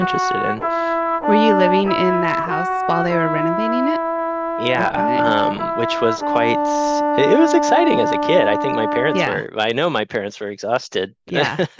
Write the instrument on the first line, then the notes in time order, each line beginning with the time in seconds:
trombone
0.00 F#4
0.62 E4
1.22 D4
1.86 E4
2.49 F#4
3.09 E4
4.93 D4
5.58 E4
6.19 D4